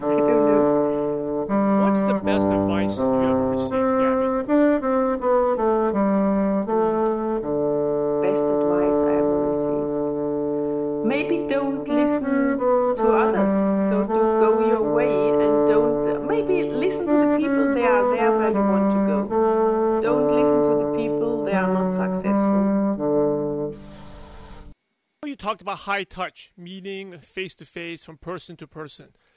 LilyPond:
\new Staff \with { instrumentName = "bassoon" } { \time 4/4 \tempo 4 = 81 d2 g4 g,4 | c4 c'4 d'8 c'8 b8 a8 | g4 a4 d2~ | d1 |
d'8 cis'8 b8 a8 g4 a4 | d2. d'8 cis'8 | b8 a8 g4 a4 d4~ | d4 fis4 g4 d4 | }